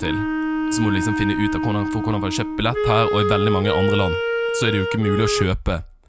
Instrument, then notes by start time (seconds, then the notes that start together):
clarinet
0.00 D#4
2.72 G#4
3.63 A#4
5.00 G#4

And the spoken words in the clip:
til, så må du liksom finne ut av hvordan, hvordan får du kjøpt billett her, og i veldig mange andre land så er det jo ikke mulig å kjøpe